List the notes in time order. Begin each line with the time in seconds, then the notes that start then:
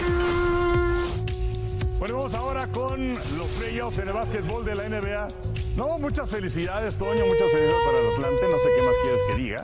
0.00 F4
1.11 F#4
7.03 A#4
8.21 B4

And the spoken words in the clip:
Bueno, vamos ahora con los playoffs en el básquetbol de la NBA. No, muchas felicidades, Toño, muchas felicidades para el Atlante. No sé qué más quieres que diga.